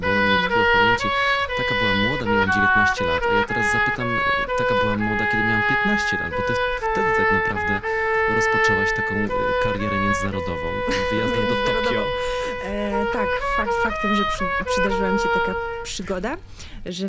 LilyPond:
\new Staff \with { instrumentName = "oboe" } { \time 4/4 \tempo 4 = 121 b'4 ais'4 cis''4 b'4~ | b'8 ais'8 fis'4 b'8 ais'8 gis'4 | cis''4 b'4 gis'2~ | gis'8. b'4 a'4. gis'8 a'16~ |
a'2~ a'8. b'4 cis''16~ | cis''8. b'2.~ b'16~ | b'2 ais'8 b'8 cis''8 ais'8 | dis''4 cis''8 b'8 ais'2 | }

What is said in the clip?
bo ono mi mhm. utkwiło w pamięci. Taka byłam młoda, miałam 19 lat, a ja teraz zapytam, y, taka byłam młoda, kiedy miałam 15 lat, bo ty wtedy tak naprawdę rozpoczęłaś taką y, karierę międzynarodową, wyjazdem do Tokio. E, tak, fakt, faktem, że przy, przydarzyła mi się taka przygoda, że